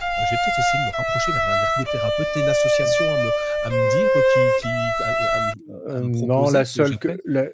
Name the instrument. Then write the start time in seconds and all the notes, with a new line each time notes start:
violin
0.00 F5
0.92 E5
1.85 D5
3.70 C5
4.62 E5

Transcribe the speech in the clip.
Euh, je vais peut-être essayer de me rapprocher vers un ergothérapeute. T'as une association à me, à me dire qui, qui euh, non, la seule que